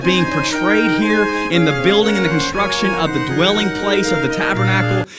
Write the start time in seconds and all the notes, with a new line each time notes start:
0.00 C4 D#4 C5 G#5
0.27 C#4
0.51 D#4 A#4 G5
1.00 G#3 C5 G#5
1.50 C#4 G#4 F5
1.78 C4
1.99 A#3 A#4 F#5
2.30 C5
2.53 F#3 A#3 C#5 G#5
2.79 F3
3.01 D#3 D#4 C5 F#5
3.28 F3 G#4
3.52 F#3 A#4
3.79 G#3
4.03 A#3 F5
4.29 D#5
4.53 A#2 D4 F5
4.81 G#4